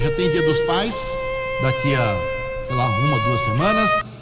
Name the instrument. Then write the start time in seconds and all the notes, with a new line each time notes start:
viola
0.00 A#4
0.90 C5
2.69 C#5
3.60 D#5